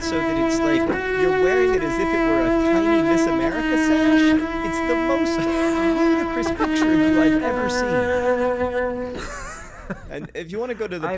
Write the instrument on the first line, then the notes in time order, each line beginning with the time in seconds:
cello
0.00 E4
0.92 F#4
1.77 E4
3.51 D#4
4.39 E4
6.57 D#4
7.40 B3